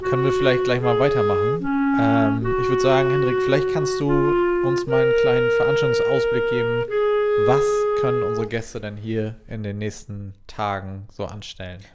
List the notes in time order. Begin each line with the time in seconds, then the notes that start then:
0.00 F#4
0.79 G#4
1.59 C#4
2.41 F#4
4.05 F4
4.86 A#4
6.87 G#4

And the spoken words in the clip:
Können wir vielleicht gleich mal weitermachen. Ähm, ich würde sagen, Hendrik, vielleicht kannst du uns mal einen kleinen Veranstaltungsausblick geben. Was können unsere Gäste denn hier in den nächsten Tagen so anstellen?